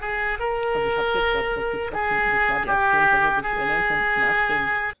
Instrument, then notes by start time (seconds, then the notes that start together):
oboe
0.00 G#4
0.39 A#4
1.92 G#4
2.67 G4
3.42 G#4